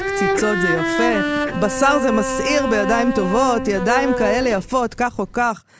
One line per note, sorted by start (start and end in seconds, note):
0.00 0.37 G4
0.41 0.77 F4
0.77 1.12 E4
1.12 1.49 D4
1.50 3.72 C4
3.75 4.49 B3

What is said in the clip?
קציצות, זה יפה. בשר זה מסעיר בידיים טובות, ידיים כאלה יפות, כך או כך.